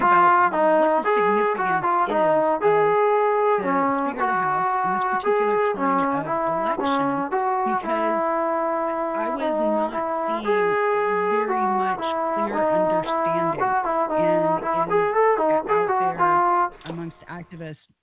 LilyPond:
\new Staff \with { instrumentName = "trombone" } { \time 4/4 \tempo 4 = 115 f'4 dis'4 gis'4 fis'8 f'8 | dis'4 gis'2 cis'4 | fis'2 gis'4 cis'4 | e'4 cis'4 fis'4 e'4~ |
e'2 dis'4 e'4 | gis'2 fis'4 e'4 | dis'4 e'4 fis'8 e'8 dis'4 | e'8 gis'8 a'8 dis'8 gis'8 fis'8 f'4 | }